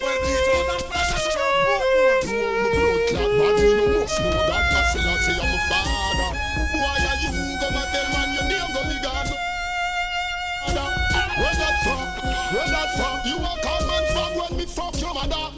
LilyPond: \new Staff \with { instrumentName = "violin" } { \time 4/4 \tempo 4 = 133 c''2 f''8 dis''8 cis''4 | c''4 ais'2 gis'4~ | gis'4 dis''4 f''4 fis''4 | gis''4 ais''4 gis''2~ |
gis''16 fis''2.~ fis''8.~ | fis''16 f''2.~ f''8. | fis''4 gis''4. fis''4.~ | fis''2 dis''2 | }